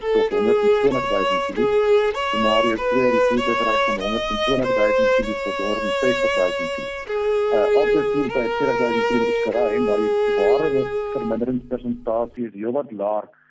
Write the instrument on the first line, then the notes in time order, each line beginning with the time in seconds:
violin
0.00 A4
0.31 G#4
0.91 C#5
1.56 G#4
2.14 C#5
2.77 B4
3.37 C#5
4.00 D#5
4.63 C5
5.22 C#5
7.07 G#4
8.28 A#4
9.53 G#4